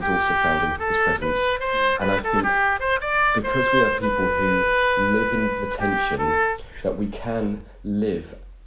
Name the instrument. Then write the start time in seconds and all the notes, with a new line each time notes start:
oboe
0.00 G4
0.79 A4
1.21 B4
1.59 C5
2.00 B4
2.23 A4
2.43 G4
2.79 C5
3.00 D5
3.43 C5
4.01 B4
5.79 G4
6.17 A4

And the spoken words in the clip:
is also found in His presence, Mm. and I think because we are people who live in the tension that we can live